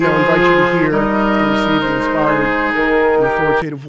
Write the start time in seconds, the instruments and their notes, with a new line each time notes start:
0.00 bassoon F3, clarinet F4, oboe G#4, flute C5
0.91 bassoon G3, clarinet D#4, oboe A#4, flute D#5
1.81 bassoon G#3, flute C5
2.26 oboe G#4
2.74 bassoon D#3, flute A#4
3.21 oboe G4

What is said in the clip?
now invite you to hear and receive the inspired and authoritative